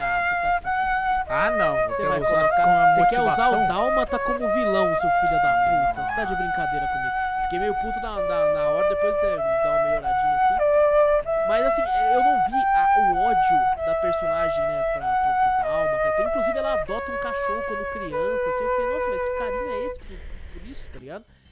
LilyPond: \new Staff \with { instrumentName = "flute" } { \time 4/4 \tempo 4 = 96 f''4 fis''4 dis''4 cis''8 dis''8 | f''4 fis''4 dis''8 cis''8 dis''4 | f''4. fis''16 gis''16 fis''2~ | fis''4 d''2 e''4 |
fis''4 d''4 e''4 fis''4 | g''4 fis''4 e''2 | fis''4 dis''4 e''8 dis''8 cis''4~ | cis''4 b'2. | }